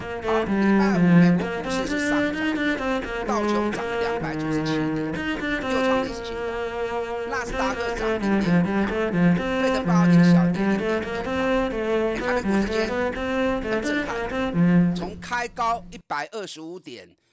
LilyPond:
\new Staff \with { instrumentName = "cello" } { \time 4/4 \tempo 4 = 128 ais8 a8 g4 f4 ais8 c'8 | d'4 dis'8 d'8 c'8 ais8 gis4 | ais4 dis2 dis'8 d'8 | c'4 ais2. |
c'8 ais8 a8 g8 f8 g8 a8 f8 | c'4 f4. g8 a8 ais8 | c'4 a4 b8 g8 a8 b8 | c'4 a8 d'8 ais8 c'8 f4 | }